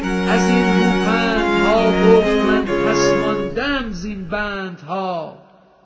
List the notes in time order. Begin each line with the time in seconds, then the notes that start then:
0.00 F#3 C#4 A#4 F#5
1.33 G#3 F4 F5
1.74 F#3 A#4 D#5
2.21 G#3 C4 G#4
2.43 F#4
2.65 C#3 G#3 F4 C#5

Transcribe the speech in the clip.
از این روپندها گفت من پس ماندم زین بندها.